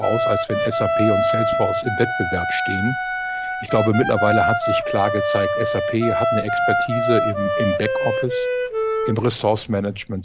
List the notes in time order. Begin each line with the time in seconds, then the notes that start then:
0.00 E5
0.48 D5
0.70 E5
1.83 F#5
3.67 E5
3.91 F5
4.02 G5
4.14 F5
4.60 E5
4.82 D5
5.99 E5
6.45 F5
6.87 E5
7.33 D5
7.79 C5
8.27 B4
8.70 A4